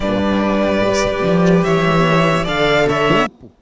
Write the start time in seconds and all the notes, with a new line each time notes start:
0.00 G3 D4 B4 D5
0.83 G4
1.22 F3
1.63 E3 C#5 E5
2.43 D3 A4 D5 F5
2.88 C#5 E5